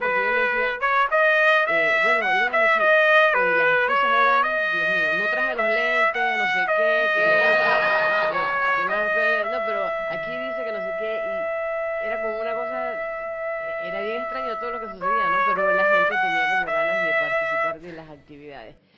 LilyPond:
\new Staff \with { instrumentName = "trumpet" } { \time 4/4 \tempo 4 = 108 b'4. cis''8 dis''4 e''4 | fis''8 e''8 dis''4 b'4 cis''4 | dis''2 e''4 fis''4 | dis''2. cis''4 |
dis''4 e''2.~ | e''1~ | e''2. cis''4 | d''4 fis''4 e''2 | }